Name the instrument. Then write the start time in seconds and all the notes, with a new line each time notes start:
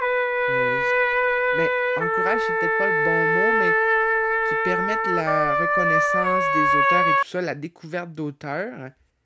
trumpet
0.00 B4
2.00 A4
5.25 D5
6.24 C#5